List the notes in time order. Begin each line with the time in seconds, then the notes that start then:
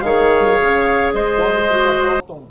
0.00 D#3 G#4 C#5 F5
0.60 C#3
1.13 G#3 C5 D#5
1.69 F#4